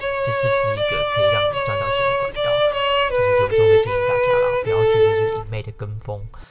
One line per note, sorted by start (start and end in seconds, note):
0.00 0.77 C#5
0.77 1.53 D5
1.53 2.31 C#5
2.35 2.72 D5
2.72 3.10 C#5
3.10 3.49 B4
3.49 3.86 A4
3.86 4.64 B4
4.65 5.43 A4